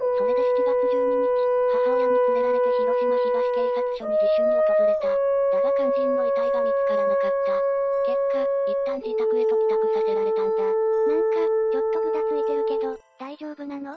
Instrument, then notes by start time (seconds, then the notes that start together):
horn
0.00 B4
4.02 D#5
5.01 C#5
9.01 A4